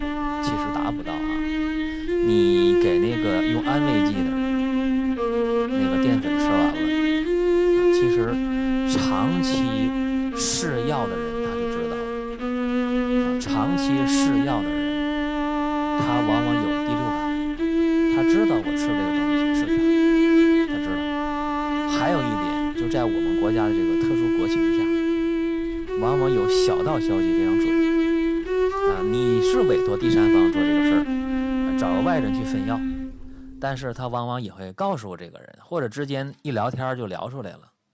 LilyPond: \new Staff \with { instrumentName = "viola" } { \time 4/4 \tempo 4 = 58 d'4 dis'4 f'4 dis'8 d'8 | c'4 ais8 c'8 d'8 dis'8 f'4 | c'2 ais2 | b4 cis'4 d'2~ |
d'4 e'4 d'4 e'4 | d'2 e'2~ | e'4 fis'4 e'4. fis'16 g'16 | fis'4 e'8 d'8 c'2 | }